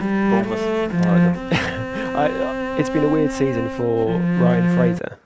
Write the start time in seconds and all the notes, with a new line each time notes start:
0.00 G3
0.44 A3
0.91 F3
1.34 C4
4.06 F3